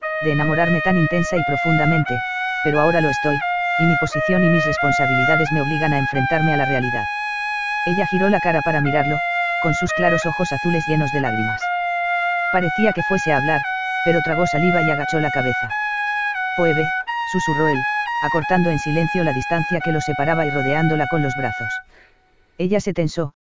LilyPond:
\new Staff \with { instrumentName = "trumpet" } { \time 4/4 \tempo 4 = 88 dis''2 f''4 fis''4 | gis''4 f''4 dis''4 f''4 | gis''4 g''4 gis''2~ | gis''4 f''4. dis''8 gis''4~ |
gis''8 fis''8 f''4. fis''8 gis''4 | fis''4 f''4 fis''4 gis''4 | fis''4 ais''4 gis''8 ais''8 gis''4~ | gis''4 fis''2. | }